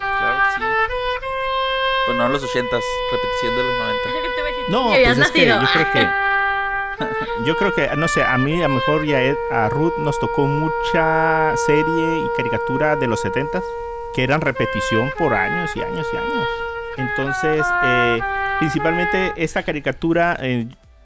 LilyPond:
\new Staff \with { instrumentName = "oboe" } { \time 4/4 \tempo 4 = 99 g'4 a'8 b'8 c''2 | b'1~ | b'4 g'2~ g'8 a'8 | ais'4 d''4 c''4 ais'4~ |
ais'1~ | ais'1 | c''4 gis'4 ais'2 | gis'8 fis'8 f'4 g'4 gis'4 | }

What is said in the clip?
claro que sí. Pues no en los ochentas, repetición de los 90. Yo que te voy a decir, No, ya pues es que yo creo que. Yo creo que, no sé, a mí a lo mejor y a, Ed- a Ruth nos tocó mucha serie y caricatura de los 70s que eran repetición por años y años y años. Entonces, eh, principalmente esta caricatura, eh,